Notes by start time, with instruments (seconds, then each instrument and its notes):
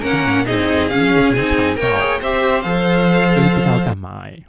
0.00 cello A#3, viola C#4, violin A#4 F#5
0.45 cello C4, viola D#4, violin G#4 D#5
0.89 cello C#4, viola C#4, violin F5
1.33 cello C4, viola D#4, violin G#5
1.75 cello A#3, viola A#4, violin C#5 G5
1.99 viola G#4
2.19 cello C4, viola G4, violin C5 E5
2.61 cello F3, viola A4, violin F5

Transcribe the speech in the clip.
我觉得没有诶，因为那个时间长到就是不知道干嘛诶。